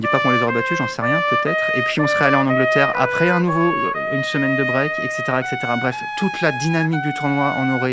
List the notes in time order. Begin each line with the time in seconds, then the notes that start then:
0.02 D5
0.48 C5
1.00 D5
1.45 D#5
1.98 D5
2.47 D#5
2.93 B4
3.46 C#5
3.93 D#5
5.41 F#5
5.90 G#5
6.92 F#5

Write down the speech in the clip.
dis pas qu'on les aurait battus, j'en sais rien, peut-être. Et puis on serait allé en Angleterre après un nouveau, euh, une semaine de break, etc., etc. Bref, toute la dynamique du tournoi en aurait